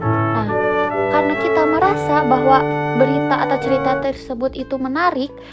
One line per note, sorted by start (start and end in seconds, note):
0.00 0.48 A2
0.00 0.45 C#4
0.00 0.46 E4
0.00 0.45 A4
0.45 0.92 F#3
0.45 1.33 D4
0.45 0.91 A4
0.45 0.90 D5
0.90 1.35 G3
0.90 1.34 B4
0.90 1.80 E5
1.33 1.80 A3
1.33 1.78 C#4
1.33 3.37 A4
1.81 3.13 D3
1.81 3.63 D4
1.81 4.06 F#5
3.13 3.58 D4
3.40 3.63 B4
3.60 4.05 A#3
3.60 4.06 C#4
3.60 4.06 C#5